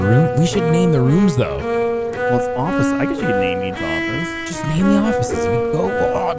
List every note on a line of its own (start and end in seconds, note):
0.00 0.53 B3
0.55 1.07 A#3
1.07 1.60 G#3
1.61 2.14 A#3
2.15 2.65 B3
2.65 3.19 C#4
3.21 3.74 B3
3.75 4.53 E4
4.53 4.79 D#4
4.80 5.03 C#4
5.03 5.30 B3
5.33 5.85 A#3
5.85 6.38 B3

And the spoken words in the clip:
room. We should name the rooms though. Well, it's office. I guess you could name each office. Just name the offices. It'd be go. Oh, it'd